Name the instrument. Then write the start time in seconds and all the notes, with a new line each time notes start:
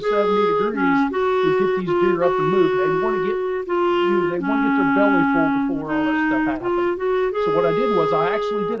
clarinet
0.00 G#4
0.73 C#4
1.10 F#4
1.84 F4
2.18 F#4
3.66 F4
4.38 C#4
5.84 D#4
6.60 F4
6.96 F#4
7.31 G#4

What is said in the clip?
70 degrees would get these deer up and moving. They'd want to get you they want to get their belly full before all that stuff happened. So what I did was I actually did